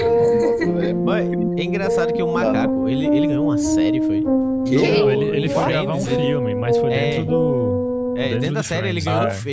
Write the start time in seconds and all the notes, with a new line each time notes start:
0.00 A#3
0.61 F3
1.83 A#3
2.44 C4
3.03 D4
3.63 D#4
4.25 C4
4.85 G#3
5.45 C#4
6.06 B3
6.65 A#3
7.27 B3